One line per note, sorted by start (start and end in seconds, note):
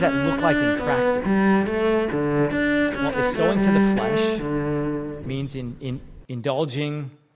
0.00 0.39 C#4
0.39 0.78 D4
0.78 1.20 B3
1.25 1.66 G3
1.66 2.08 A3
2.11 2.51 D3
2.51 2.93 D4
2.94 3.13 C#4
3.13 3.34 B3
3.35 3.55 A3
3.55 3.97 G3
3.99 4.38 A3
4.38 5.22 D3